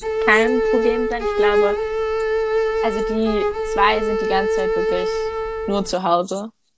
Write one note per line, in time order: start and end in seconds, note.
0.02 1.20 A4
1.20 1.76 G#4
1.76 3.24 A4
3.25 3.53 G#4
3.53 5.91 A4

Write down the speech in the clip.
kein Problem sein. Ich glaube, also die zwei sind die ganze Zeit wirklich nur zu Hause.